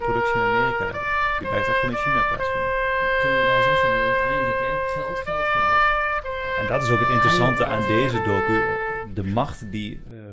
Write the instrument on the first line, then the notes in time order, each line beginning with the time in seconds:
oboe
0.00 A#4
0.93 D5
1.43 C5
1.92 D5
2.38 C5
5.25 D5
6.24 C5
6.72 D5
7.68 C5
8.13 A4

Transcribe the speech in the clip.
productie in Amerika hebben. Die blijft echt gewoon in China plaatsvinden. kunnen we dan zeggen dat uiteindelijk, hè, geld, geld, geld. En dat is ook het interessante aan deze docu. Eh, De macht die eh,